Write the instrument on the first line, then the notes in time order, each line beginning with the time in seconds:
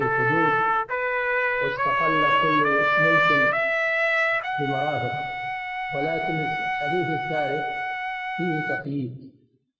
trumpet
0.00 A4
0.89 B4
1.76 C#5
2.64 D5
3.52 E5
4.43 F#5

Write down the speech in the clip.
الحدود واستقل كل ملك بمرافق. ولكن الحديث الثالث فيه تقييد